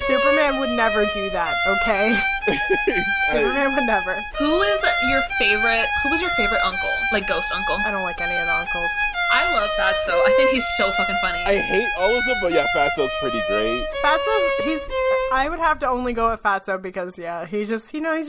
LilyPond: \new Staff \with { instrumentName = "violin" } { \time 4/4 \tempo 4 = 125 cis''4 dis''2 f''4 | g''4 gis''4 g''4 gis''4~ | gis''4 dis''4 f''4 g''4 | gis''4 f''4 g''4 gis''4~ |
gis''4 g''4 gis''4 f''4 | dis''4 c''4 f''2 | gis''4 fis''4 f''4 dis''4~ | dis''4 cis''2 c''4 | }